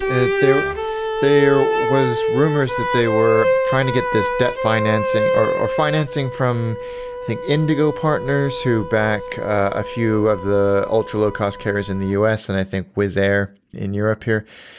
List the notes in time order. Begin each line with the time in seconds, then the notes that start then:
0.00 G4
0.75 A4
2.67 B4
3.03 C5
3.80 B4
4.55 C5
6.06 B4